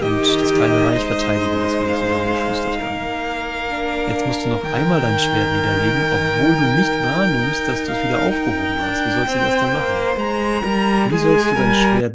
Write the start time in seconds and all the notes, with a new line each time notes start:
0.00 D#3 D#4 G4 D#5
0.93 G#3 C5
1.87 F5
2.79 A#3 A#4
3.69 D4
4.61 D#3 D#4 G5
7.39 D#4
7.87 F5
8.31 G5
8.79 D4
9.26 C4 C5
9.71 A#3
10.16 G#3 A#5
10.63 G3 A#4
11.09 G#3 G#4 G#5
11.53 G3 A#4